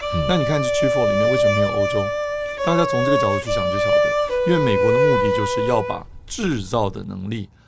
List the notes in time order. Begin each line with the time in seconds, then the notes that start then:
0.00 D5
2.57 C#5
3.46 D5
4.29 B4